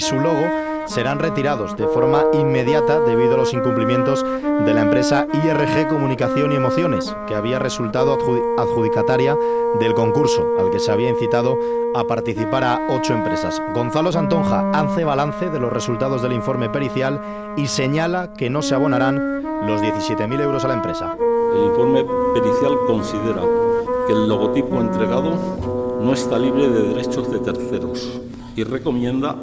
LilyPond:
\new Staff \with { instrumentName = "bassoon" } { \time 4/4 \tempo 4 = 68 dis'4 gis4 dis4 ais4 | c'4 d'4 dis'4 c'4 | gis4 ais2.~ | ais2 dis'2 |
g4 gis2.~ | gis4 cis'4 dis'4 e'4 | ais4 b4 gis8 ais8 b8 b,8 | fis4 b,2. | }